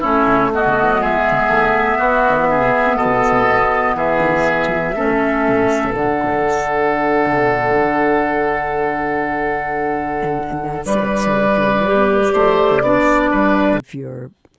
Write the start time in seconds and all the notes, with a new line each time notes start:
0.00 A3 C#4 E4 C#5
0.52 B3 F#4 D#5
1.00 G#3 G#4 E5
1.47 A3
1.98 B3 F#4
2.51 G#4
2.96 B2 A4 D#5
3.94 E3 G#4 E5
4.95 A3 C#4 A4
5.92 D3 D4 F#5
10.85 G3 B4 D5
11.86 G4
12.32 A3 C5
12.81 B3 D4 D5
13.30 G3 B4